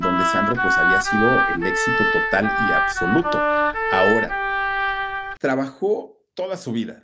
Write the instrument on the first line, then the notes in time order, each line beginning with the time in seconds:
oboe
0.01 E4
0.55 F#4
1.03 G4
1.60 A4
2.41 G4
2.94 F#4
3.23 D4
3.73 A4
4.28 G4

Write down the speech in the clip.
donde Sandro pues había sido el éxito total y absoluto. Ahora, trabajó toda su vida.